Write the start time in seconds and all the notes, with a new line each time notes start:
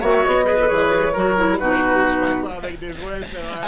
0.00 A#3 F#4 C#5 E5
0.25 B3 D#5
0.46 G#4 B4
0.60 A4
0.67 E3 G#4 C#5
1.12 F#3 F#4 A#4
1.36 E4
1.57 B2 D#4 F#4 B4